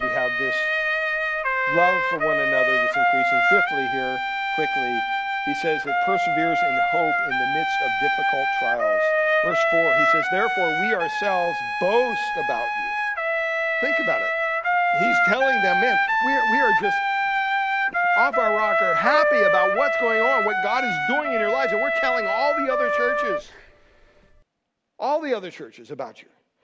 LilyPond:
\new Staff \with { instrumentName = "trumpet" } { \time 4/4 \tempo 4 = 82 dis''2 c''4 dis''4 | f''4 g''2. | f''2 g''2 | dis''4 e''4 fis''4 gis''4~ |
gis''2 e''2 | f''4 g''4 a''4 g''4~ | g''8 f''8 e''4 d''4 e''4 | fis''4 e''2 d''4 | }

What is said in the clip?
We have this love for one another that's increasing. Fifthly, here, quickly, he says it perseveres in hope in the midst of difficult trials. Verse 4, he says, Therefore, we ourselves boast about you. Think about it. he's telling them, man, we are, we are just off our rocker, happy about what's going on, what God is doing in your lives. And we're telling all the other churches, all the other churches about you,